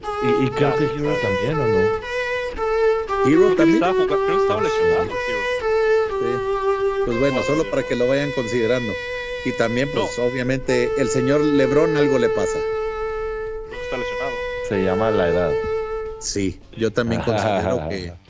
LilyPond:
\new Staff \with { instrumentName = "viola" } { \time 4/4 \tempo 4 = 118 gis'4 a'4 b'4 a'4 | b'4 a'4 g'8 fis'8 e'8 fis'8 | g'4 a'4 b'4 a'4 | g'2 c''4 b'4~ |
b'1~ | b'4 a'2.~ | a'2. b'4~ | b'4 a'2. | }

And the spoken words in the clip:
Y, creo que Hero también, ¿o no? Hero también. creo que estaba lesionado el Hero. Sí. Pues bueno, solo para que lo vayan considerando. Y también, pues obviamente, el señor Lebron algo le pasa. Está lesionado. Se llama la edad. Sí, yo también considero